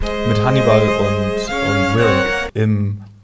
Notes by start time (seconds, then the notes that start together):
0.01 G#3 G#4 C5 D#5
1.47 C#4 C#5 F5
1.97 C4 A#4 F#5
2.28 A#3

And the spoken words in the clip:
mit Hannibal und, und Will im